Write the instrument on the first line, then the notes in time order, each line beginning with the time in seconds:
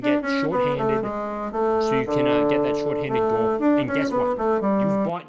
bassoon
0.02 D4
0.22 C#4
0.51 B3
0.77 A3
1.02 G#3
1.52 A3
2.05 D3
3.08 A3
3.59 D4
3.87 C#4
4.10 B3
4.37 A3
4.60 G3